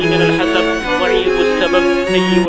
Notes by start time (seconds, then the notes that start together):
0.00 E3 E4 G#4 G#5
0.39 A3 C#5 F#5
0.82 B3 D4 B4
1.04 F#4 A4
1.23 C4 G#4 G#5
1.48 D#4
1.63 C#4 F4 C#5
2.05 F#3 F#4 A#5
2.28 F4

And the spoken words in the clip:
من الحسب. ضعيف السبب سيء